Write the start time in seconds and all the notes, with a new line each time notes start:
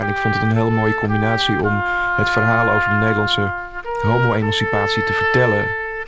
0.00 G4
0.54 A4
1.08 G4
1.63 F4
3.84 A#4
4.40 A4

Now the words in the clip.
En ik vond het een hele mooie combinatie om het verhaal over de Nederlandse homo-emancipatie te vertellen.